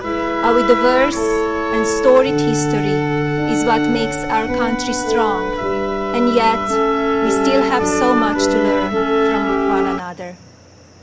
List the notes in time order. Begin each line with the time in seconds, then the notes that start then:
0.00 G#3 E4 B4 E5
1.11 A3 A4 C#5
2.23 D3 D4 F#5
3.37 D4
3.90 C#4
4.47 B3 B4
5.03 A3
5.56 G3 E5
6.67 A3 C#4 A4
7.23 G3
7.78 F#3 D4 D5
8.34 G3 B4 E5
8.90 A3 C#4 A4
9.46 G4